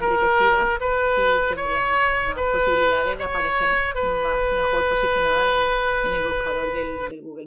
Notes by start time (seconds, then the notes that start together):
0.00 A#4
0.80 B4
1.56 C#5
2.36 B4
3.19 C#5
3.94 B4